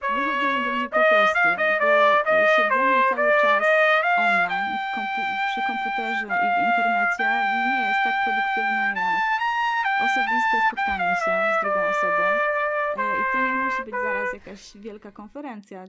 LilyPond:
\new Staff \with { instrumentName = "trumpet" } { \time 4/4 \tempo 4 = 134 cis''2 dis''4 f''8 dis''8 | d''4 dis''4 c''4 d''4 | dis''4 f''4 g''2~ | g''2 f''2 |
g''1 | a''4 ais''4 g''4 a''4 | g''8 f''8 e''4 d''2~ | d''4 c''2 b'4 | }